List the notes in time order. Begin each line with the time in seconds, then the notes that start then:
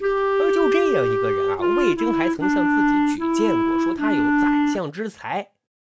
0.00 G4
1.59 F4
1.95 E4
2.38 D4
3.17 E4
3.97 D4